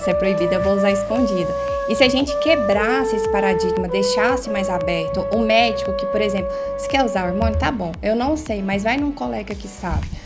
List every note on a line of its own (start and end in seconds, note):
0.00 1.09 D5
1.09 2.20 C#5
2.26 2.76 D5
2.76 3.87 A4
3.87 4.43 B4
4.44 7.76 C#5